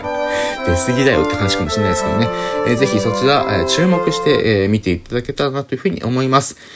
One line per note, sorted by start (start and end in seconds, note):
0.00 0.55 B3
0.00 0.55 D4
0.00 0.56 D5
0.00 1.12 G5
0.55 1.11 C4
0.55 1.10 E4
0.55 0.83 C5
0.83 1.10 B4
1.10 1.66 D4
1.10 1.38 F4
1.10 1.40 A4
1.10 1.65 F5
1.39 1.66 G4
1.39 1.68 B4
1.65 1.97 A3
1.65 2.76 A4
1.65 2.78 C5
1.65 2.20 E5
1.98 2.24 G3
2.21 2.50 F3
2.21 3.31 D5
2.50 2.77 D3
2.76 3.32 G3
2.76 3.04 G4
2.76 3.32 B4
3.05 3.33 F4
3.31 3.88 C3
3.31 3.88 E4
3.31 3.87 G4
3.31 4.41 C5
3.88 4.43 F3
3.88 4.44 F4
3.88 4.43 A4